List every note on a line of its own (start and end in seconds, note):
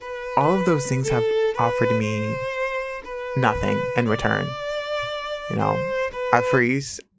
0.00 1.02 B4
1.03 1.54 A4
1.54 2.00 B4
2.00 3.02 C5
3.04 4.05 B4
4.05 5.58 D5
5.59 6.10 C5
6.12 6.60 B4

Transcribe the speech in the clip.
all of those things have offered me nothing in return. You know, I freeze,